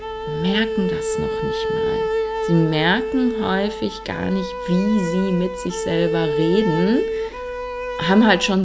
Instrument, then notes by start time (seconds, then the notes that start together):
violin
0.00 A4
4.08 B4
5.68 A4
7.32 B4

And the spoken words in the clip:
merken das noch nicht mal. Sie merken häufig gar nicht, wie sie mit sich selber reden, haben halt schon